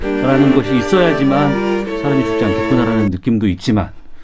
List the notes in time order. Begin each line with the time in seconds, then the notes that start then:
0.01 G3 A#3 D4 G4
0.28 A3 C4
0.60 A#3 D4 G4 D5
0.92 A3
1.23 G3 G4 A#4
1.53 F4
1.84 A3 E4 A4 C#5
2.47 A2